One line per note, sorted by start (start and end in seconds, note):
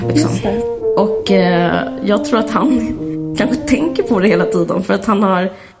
0.00 0.40 A#2
0.42 0.80 A#3
0.80 1.22 A3
1.27 1.69 A#3
1.70 2.11 C4
2.11 2.52 D4
2.52 2.95 D#4
2.96 3.38 D#3
3.41 3.58 D#4
3.58 3.79 D4
3.80 4.00 C4
4.00 4.21 A#3
4.23 4.64 A3